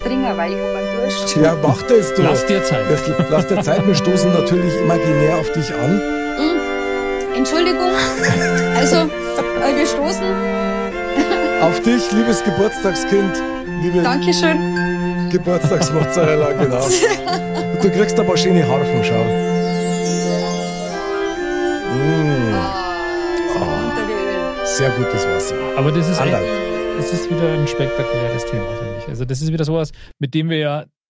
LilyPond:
<<
  \new Staff \with { instrumentName = "violin" } { \time 4/4 \tempo 4 = 66 d''2 e''2 | d''4 c''4 f''2 | e''4 f''4 d''4 e''4 | f''4 g''2 a''4~ |
a''4 e''4. f''4.~ | f''2. g''4~ | g''4 a''2 g''8 f''8 | dis''2 d''2 | }
  \new Staff \with { instrumentName = "violin" } { \time 4/4 b'2 c''2 | b'4 a'2 g'4~ | g'4 a'4 f'4 ais'4 | c''4 d''4 c''2~ |
c''1~ | c''1~ | c''2 d''2 | c''2 ais'2 | }
  \new Staff \with { instrumentName = "viola" } { \time 4/4 g'1~ | g'8 f'8 e'4 d'2 | c'2 ais2 | f'2 e'4 f'4~ |
f'4 g'2 a'4~ | a'2. g'8 f'8 | g'8 e'8 f'2 g'4~ | g'4 f'2. | }
  \new Staff \with { instrumentName = "cello" } { \time 4/4 g2 c'2 | g4 a4 d'4 b4 | c'4 f4 ais8 a8 g4 | a4 ais4 c'4 f4~ |
f4 c'4 c4 f4~ | f2. e'8 d'8 | e'8 c'8 f'8 e'8 d'8 c'8 b4 | c'8 ais8 a4 ais2 | }
>>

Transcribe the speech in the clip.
trinken, weil ich hab einen Durst. Ja, mach das, du. lass dir Zeit. Jetzt lass dir Zeit, wir stoßen natürlich imaginär auf dich an. Mm. Entschuldigung. Also, äh, wir stoßen. Auf dich, liebes Geburtstagskind, liebe Dankeschön. Geburtstagsmozzarella, genau. Du kriegst ein paar schöne Harfen, schau. Mm, Ah, das geht Ah. runter wie Öl. sehr gutes Wasser. Aber das ist echt, es ist wieder ein spektakuläres Thema, finde ich. Also das ist wieder sowas, mit dem wir ja